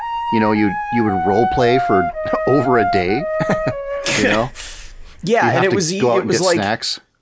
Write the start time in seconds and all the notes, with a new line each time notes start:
0.00 A#5
0.54 G#5
1.06 F#5
1.59 F5
2.13 D#5
2.63 F5
3.06 F#5
3.18 D#5
3.70 C#5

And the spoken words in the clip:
you know, you you would role play for over a day. you know, Yeah, you and it was, go it was like, snacks.